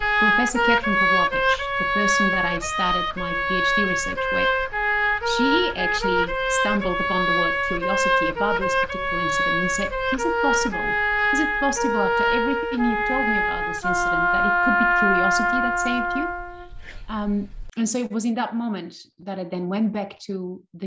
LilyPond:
\new Staff \with { instrumentName = "oboe" } { \time 4/4 \tempo 4 = 115 gis'4 ais'8 cis''4 c''8 cis''4~ | cis''4 dis''4 cis''2 | c''4 gis'4 ais'4 gis'8 ais'8 | c''4 cis''2 c''4 |
ais'8 c''8 cis''2 c''8 ais'8~ | ais'8 gis'2 ais'4.~ | ais'8 gis'2 f'4.~ | f'1 | }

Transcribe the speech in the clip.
Professor katherine pavlovich the person that i started my phd research with she actually stumbled upon the word curiosity about this particular incident and said, Is it possible? Is it possible after everything you've told me about this incident that it could be curiosity that saved you? Um, and so it was in that moment that I then went back to the